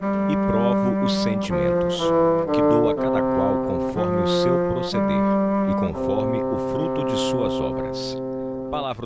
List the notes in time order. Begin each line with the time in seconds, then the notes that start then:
0.00 G3
1.48 F3
1.97 E3
2.45 D3
2.95 C3
3.94 F3
4.91 G3
5.92 C3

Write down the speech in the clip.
e provo os sentimentos, que dou a cada qual conforme o seu proceder e conforme o fruto de suas obras. Palavra